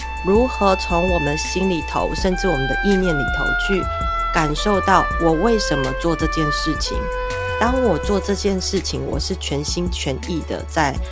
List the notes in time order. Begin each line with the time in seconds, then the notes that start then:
0.00 A5
2.31 G5
3.03 F5
3.76 E5
4.56 D5
5.31 C5
6.07 D5
6.85 B4